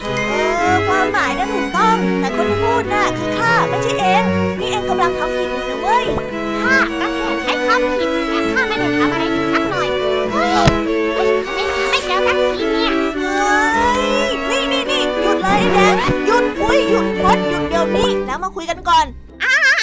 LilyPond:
<<
  \new Staff \with { instrumentName = "violin" } { \time 4/4 \tempo 4 = 105 dis''4 e''4 fis''2 | e''4 dis''4 cis''2 | dis''2. e''4 | fis''2 e''4 fis''4 |
e''4 d''4 e''4 cis''4 | fis''4 d''4 e''4 fis''4 | e''2 d''4 cis''4 | b'4 cis''4 d''4 b'4 | }
  \new Staff \with { instrumentName = "violin" } { \time 4/4 b'8 ais'8 gis'4 cis''8 b'8 ais'4 | gis'4 fis'8 b'4. ais'4 | b'1 | cis''4 b'4. a'4.~ |
a'4 b'2 a'4 | cis''4 b'4 a'8 g'8 fis'4 | b'4 cis''4 fis'8 gis'8 ais'4 | fis'8 gis'8 a'2~ a'8 g'8 | }
  \new Staff \with { instrumentName = "viola" } { \time 4/4 gis'8 fis'8 e'8 dis'8 cis'4 dis'8 cis'8 | b8 cis'8 dis'4 gis'4 fis'4~ | fis'2. e'4~ | e'4 d'4 e'4 d'4 |
e'4 fis'4 e'4. fis'8 | g'4 fis'4 e'4 d'4~ | d'4 cis'4 d'8 e'8 fis'4 | d'4 e'4 d'2 | }
  \new Staff \with { instrumentName = "cello" } { \time 4/4 gis4 cis'8 b8 ais8 gis8 fis4 | gis8 ais8 b8 gis8 e8 cis8 fis4 | b,4 b4 a4 gis4 | ais4 b4 cis'4 d'4 |
cis'4 b8 a8 gis4 a4 | ais4 b4 cis'4 d'4 | gis4 ais4 b4 fis4 | b4 a8 g8 fis8 d8 g4 | }
>>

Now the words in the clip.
เอออความหมายน่ะถูกต้อง แต่คนที่พูดน่ะคือข้าไม่ใช่เองนี่เองกำลังทำผิดอยู่นะเว้ยข้าก็แค่ใช้คำผิด แต่ข้าไม่ได้ทำอะไรผิดสักหน่อยเฮ้ยเฮ้ยทำไมหาไม่เจอสักทีเนี่ยเฮ้ยนี่นี่นี่หยุดเลยไอ้แดงหยุดคุยหยุดค้นหยุดเดี๋ยวนี้แล้วมาคุยกันก่อน